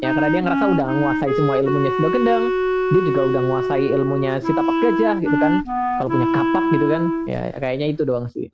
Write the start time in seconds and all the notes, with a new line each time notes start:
0.00 D#4
0.41 C#4
0.83 D#4
1.23 G#4
1.63 F#4
4.41 E4
5.22 D4
5.63 B3
6.06 E4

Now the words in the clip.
ya karena dia ngerasa udah menguasai semua ilmunya Shinto Gendang, dia juga udah menguasai ilmunya si tapak gajah gitu kan. Kalau punya kapak gitu kan, ya kayaknya itu doang sih.